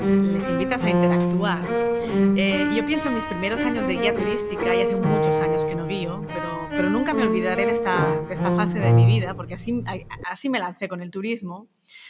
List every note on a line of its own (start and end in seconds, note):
0.00 0.41 G3
0.41 0.81 C4
0.81 1.65 F3
1.66 2.08 A#3
2.10 2.51 G3
2.51 2.91 D4
2.91 3.54 D#4
3.56 3.76 D4
3.76 3.95 C4
3.95 4.16 A#3
4.17 4.59 G#3
4.62 5.03 A#3
5.03 6.29 D#3
6.29 6.70 D#4
6.70 7.11 D4
7.11 7.53 A3
7.53 7.95 A#3
7.98 8.38 D#3
8.38 8.80 F3
8.80 9.22 A#2